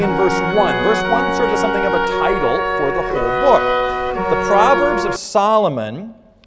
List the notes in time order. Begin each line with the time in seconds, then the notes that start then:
0.00 F#3 C#4 A#4 F#5
0.51 B3 G#4
1.03 C#4 A#4
2.08 F#4 C#5
3.13 B3 B4 D#5
4.13 F#3 A#4 C#5
4.67 F4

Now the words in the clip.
in verse 1. Verse 1 serves as something of a title for the whole book. The Proverbs of Solomon,